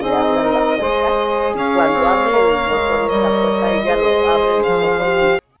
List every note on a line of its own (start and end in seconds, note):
0.00 0.78 C4
0.00 0.77 D#4
0.00 0.39 G#4
0.00 1.54 D#5
0.40 0.78 A#4
0.77 1.54 G#3
0.77 2.31 G#4
0.77 1.56 C5
1.54 1.92 C#4
1.54 3.84 C#5
1.54 3.08 F5
1.93 2.31 C4
2.31 2.69 A#3
2.31 3.85 A#4
2.70 3.08 G#3
3.08 3.86 G3
3.08 4.62 D#5
3.84 4.63 G#3
3.84 5.00 G#4
3.84 5.38 C5
4.63 5.39 F3
4.63 5.39 F5
5.03 5.39 G4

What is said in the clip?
le abran la puerta y cuando abre el botón es la puerta ella lo abre los ojos y